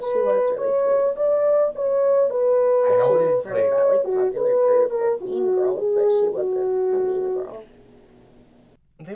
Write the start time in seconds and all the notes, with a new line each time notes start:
0.00 B4
0.57 C#5
1.16 D5
1.75 C#5
2.29 B4
3.47 C#5
4.04 F#4
4.35 B4
4.90 A#4
5.21 F#4
5.77 G#4
6.34 F#4